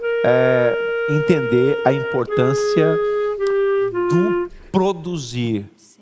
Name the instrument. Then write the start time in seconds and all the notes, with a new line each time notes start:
clarinet
0.00 A#4
2.27 G#4
3.37 G4
3.91 F4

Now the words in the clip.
eh, entender a importância do produzir,